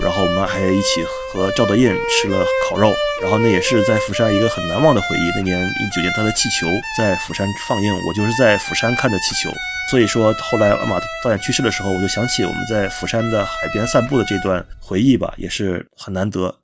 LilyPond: \new Staff \with { instrumentName = "violin" } { \time 4/4 \tempo 4 = 132 d''4 c''2 d''4 | ais'4 c''4 d''4 ais'4 | c''4 d''4 dis''4 f''4 | g''4 f''4 g''4 a''4 |
ais''2 a''4 g''4 | a''8 g''8 fis''4 e''2~ | e''4 fis''2.~ | fis''4 e''2 fis''4 | }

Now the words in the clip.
然后我们还一起和赵德胤吃了烤肉。然后那也是在釜山一个很难忘的回忆。那年一九年，他的《气球》在釜山放映，我就是在釜山看的《气球》。所以说，后来万马导演去世的时候，我就想起我们在釜山的海边散步的这段回忆吧，也是很难得。